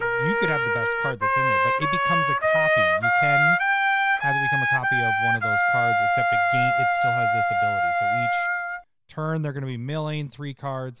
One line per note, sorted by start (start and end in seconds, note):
0.00 1.17 A#4
1.21 1.79 C5
1.79 2.39 C#5
2.41 3.01 D#5
3.02 3.59 F5
3.59 4.19 G5
4.20 4.80 G#5
4.82 5.40 G5
5.40 8.84 F5